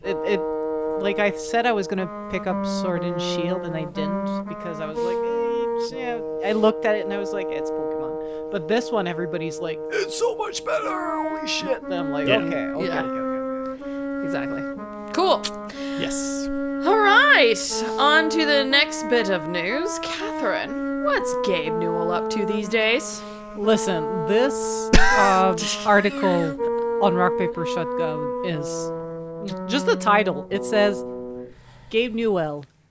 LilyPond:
\new Staff \with { instrumentName = "bassoon" } { \time 4/4 \tempo 4 = 61 dis2 gis8 g8 f4 | g8 gis8 ais4 dis2~ | dis2. dis'4 | cis'4 c'4 cis'4 gis4 |
cis'2 a4 dis'4 | e'8 dis'8 cis'8 b8 a4 gis4 | a4. b16 a16 gis8 cis'8 ais4 | b4 e4 fis4 b,4 | }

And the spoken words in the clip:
It it like I said I was gonna pick up Sword and Shield and I didn't because I was like, eh, it's- yeah. I looked at it and I was like, eh, it's Pokemon. But this one, everybody's like, it's so much better. Holy shit! Then I'm like, Yeah. okay, okay, Yeah. okay, okay, okay. Exactly. Cool. yes All right. On to the next bit of news. Catherine, what's Gabe Newell up to these days? Listen, this um, article on Rock Paper Shotgun is just the title. It says Gabe Newell,